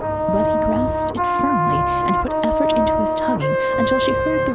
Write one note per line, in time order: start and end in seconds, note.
0.00 1.13 D#4
1.16 2.26 F4
2.26 3.40 D#4
3.40 4.53 C5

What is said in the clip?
but he grasped it firmly and put effort into his tugging until she heard the